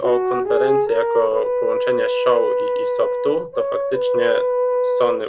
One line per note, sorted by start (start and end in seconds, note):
0.03 0.45 F#4
0.45 0.86 G#4
0.86 1.29 A#4
1.31 3.53 B4
3.53 3.93 C#5
3.93 5.21 B4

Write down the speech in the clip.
o konferencję jako połączenie show i, i softu, to faktycznie Sony